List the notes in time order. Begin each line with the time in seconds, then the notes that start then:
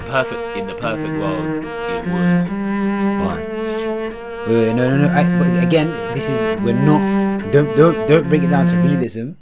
0.00 A#3
0.83 D#3
1.63 A#3
2.04 F3
2.48 G3
3.31 A3
4.11 A#3
4.92 F3
5.76 A#3
6.17 A3
6.57 G3
7.41 A3
8.23 F3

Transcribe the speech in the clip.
perfect, in the perfect world, it would. But Why? Wait, wait, no, no, no. I, but again, this is we're not. Don't don't don't bring it down to realism.